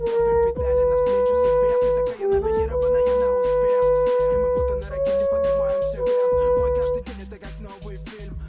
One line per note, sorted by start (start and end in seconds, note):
0.00 0.54 A#4
0.55 2.17 B4
2.19 2.42 G4
2.42 2.69 A4
2.71 4.87 B4
4.89 5.97 C#5
5.97 7.05 B4